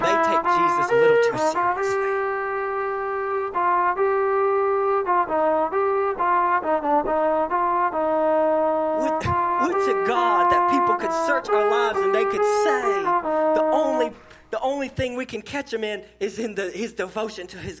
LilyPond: \new Staff \with { instrumentName = "trombone" } { \time 4/4 \tempo 4 = 136 e'4 f'4 ais'4 dis'8 f'8 | g'1 | f'4 g'2~ g'8 f'8 | dis'4 g'4 f'4 dis'8 d'8 |
dis'4 f'4 dis'2~ | dis'4 f'4 g'4 f'4~ | f'4 e'4 gis'4 g'4 | gis'4 g'8 f'8 dis'2 | }